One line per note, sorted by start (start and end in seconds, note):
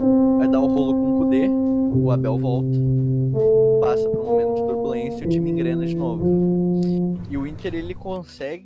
0.00 1.90 C4
1.93 3.33 C3
3.33 4.26 A3
4.26 5.21 A#3
5.24 6.19 E3
6.19 7.15 F3